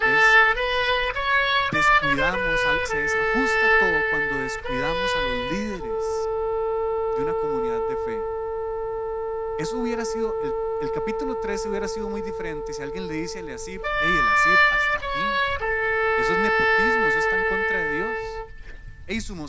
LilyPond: \new Staff \with { instrumentName = "oboe" } { \time 4/4 \tempo 4 = 104 a'4 b'4 cis''4 d''8 cis''16 c''16 | b'4 a'2. | b'2 a'2~ | a'1~ |
a'1~ | a'1 | d''2 cis''4 a'4~ | a'1 | }